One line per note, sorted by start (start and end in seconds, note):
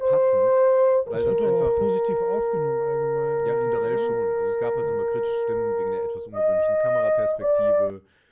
0.00 1.05 C5
1.06 6.33 A#4
6.33 7.38 D#5
7.40 7.90 D5